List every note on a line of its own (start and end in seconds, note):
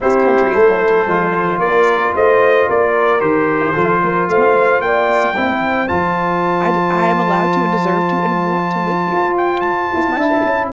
0.00 0.54 C4
0.00 1.07 E4
0.00 0.53 G4
0.00 1.59 C5
0.53 1.07 A3
0.53 1.60 A4
1.07 1.58 F3
1.07 3.20 F4
1.58 2.12 A#3
1.58 2.14 A#4
1.58 2.13 D5
2.14 2.67 A3
2.14 2.67 C5
2.14 2.69 D#5
2.67 3.21 A#3
2.67 3.74 A#4
2.67 3.20 D5
3.20 3.74 D#3
3.20 3.73 G4
3.20 4.27 C5
3.74 4.28 F3
3.74 5.34 F4
3.74 4.00 A4
4.03 4.30 A#4
4.28 4.80 A3
4.28 4.84 C5
4.28 4.81 F5
4.80 5.33 A#3
4.80 5.36 D5
4.80 5.88 G5
5.36 5.90 C4
5.36 5.88 E4
5.36 10.16 C5
5.88 9.11 F3
5.88 10.16 F4
5.88 9.36 A5
9.11 9.91 F4
9.37 9.60 G5
9.60 10.68 A5
9.92 10.16 E4
10.16 10.43 D4
10.16 10.72 E4
10.16 10.70 E5
10.44 10.71 C#4